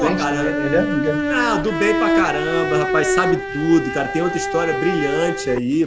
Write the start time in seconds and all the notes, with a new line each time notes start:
0.00 D4
1.68 E4
2.26 F#4
3.34 G4